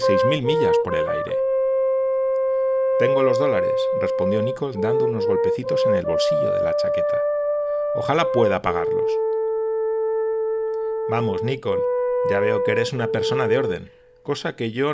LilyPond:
\new Staff \with { instrumentName = "horn" } { \time 4/4 \tempo 4 = 139 c''4 ais'4 c''8 d''8 c''4~ | c''1~ | c''2. a'4 | ais'4 c''4 d''2~ |
d''2. c''4 | a'1~ | a'2. b'4~ | b'2 a'2 | }